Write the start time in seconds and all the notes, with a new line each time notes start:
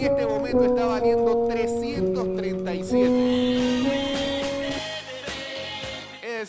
0.00 C#4
0.52 B3
0.99 A#3
1.95 F#3
2.89 B3
3.82 C#4